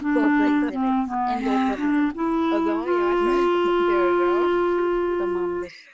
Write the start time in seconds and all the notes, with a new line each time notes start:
0.00 D4
0.71 C4
1.06 B3
1.39 C4
1.76 D4
2.14 E4
2.84 F4